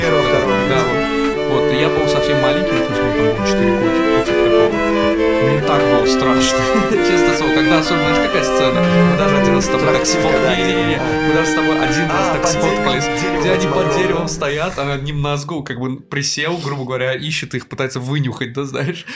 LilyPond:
<<
  \new Staff \with { instrumentName = "violin" } { \time 4/4 \tempo 4 = 134 d''4 e''2 d''4~ | d''1~ | d''8 e''4 d''4 e''8 d''8 c''8~ | c''8 d''4 e''2 f''8~ |
f''8 g''4 f''4 dis''4 d''8~ | d''4. c''4 f''4.~ | f''8 g''2.~ g''8 | f''2 dis''2 | }
  \new Staff \with { instrumentName = "violin" } { \time 4/4 fis'4 b'8 g'8 a'2~ | a'2~ a'8 g'8 a'8 b'8~ | b'4 a'8 gis'8 a'8 b'4 a'8~ | a'8 g'2 c''4 ais'8~ |
ais'4 c''8 d''4. c''4~ | c''8 b'4 g'4 c''4 ais'8~ | ais'2. c''4~ | c''4 ais'2. | }
  \new Staff \with { instrumentName = "viola" } { \time 4/4 d'2 cis'4 fis'4~ | fis'2 e'8 d'4 g'8 | f'8 e'4 f'4 e'4.~ | e'8 d'4 c'4 g'4 f'8~ |
f'8 dis'4 d'4 g'4 gis'8~ | gis'8 g'8 f'8 dis'2 d'8~ | d'8 dis'2.~ dis'8~ | dis'4 d'4 g'2 | }
  \new Staff \with { instrumentName = "cello" } { \time 4/4 b8 a8 g8 e8 a4 d4~ | d4 d'4 c'8 b8 a8 g8~ | g8 c'4 b8 a8 gis4 a8~ | a8 b4 c'2 d'8~ |
d'8 dis'4 b4 c'4 f8~ | f8 g4 c'8 ais8 a4 ais8~ | ais8 dis4 dis'4 d'8 c'8 ais8 | gis4 ais4 dis2 | }
>>